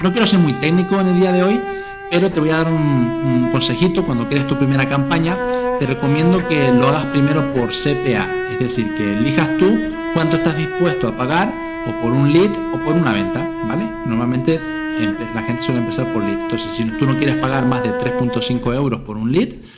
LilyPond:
\new Staff \with { instrumentName = "cello" } { \time 4/4 \tempo 4 = 103 g'1 | e'2. cis'4~ | cis'4 b4 ais4 b4 | cis'4 fis'2 dis'4~ |
dis'4 e'4 fis'4 e'4~ | e'1~ | e'4 dis'4 e'2~ | e'4 dis'4 b2 | }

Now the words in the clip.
no quiero ser muy técnico en el día de hoy, pero te voy a dar un, un, consejito cuando crees tu primera campaña. Te recomiendo que lo hagas primero por CPA, es decir, que elijas tú cuánto estás dispuesto a pagar o por un lead o por una venta, ¿vale? Normalmente la gente suele empezar por lead. Entonces, si tú no quieres pagar más de 3.5 euros por un lead,